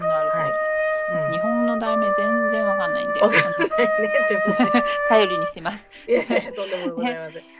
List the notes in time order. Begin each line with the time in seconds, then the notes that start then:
0.00 D#5
1.85 D5
3.70 D#5
4.62 D5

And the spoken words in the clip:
なるほど、はいうん日本の題名全然わかんないんでわかんないね、でもね。頼りにしてます。いやいやとんでもございません。